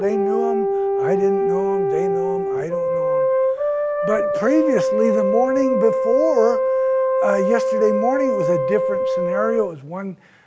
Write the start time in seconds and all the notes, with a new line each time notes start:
0.00 G4
2.69 C5
3.57 D5
4.44 C5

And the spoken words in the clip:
They knew him. I didn't know him. They know him. I don't know him. But previously, the morning before, uh, yesterday morning, it was a different scenario. It was one